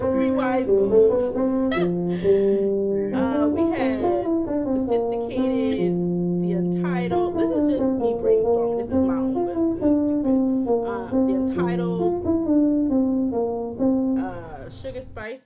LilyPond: \new Staff \with { instrumentName = "tuba" } { \time 4/4 \tempo 4 = 135 c'4. g8 a8 b8 c'4 | f4 g2 c'8 d'8 | e'8 c'8 f'8 e'8 d'8 c'8 ais4 | c'4 f2. |
f'8 e'8 d'8 c'8 ais8 a8 ais4 | c'4 f'8 e'8 d'4 c'4 | ais4 c'4 f4 f'8 e'8 | d'4 c'4 ais4 c'4 | }